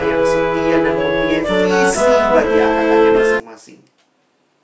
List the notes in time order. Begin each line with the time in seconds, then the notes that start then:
0.00 E3 E4 G#4 B4
0.97 C#5
1.43 F#3 D4 A4 D5
1.69 C#4 F#5
1.94 G#3 B3 B4 E5
2.41 E4 A4 C5
2.47 A3
3.17 F4